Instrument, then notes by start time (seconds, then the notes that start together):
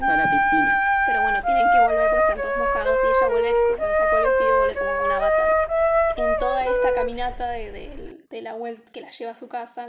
flute
0.00 G5
1.42 F5
1.87 D#5
2.36 C#5
2.84 C5
3.28 A#4
3.78 D#5
4.24 C5
4.74 C#5
5.19 D#5
5.68 E5
6.16 D#5
6.38 C#5
6.64 B4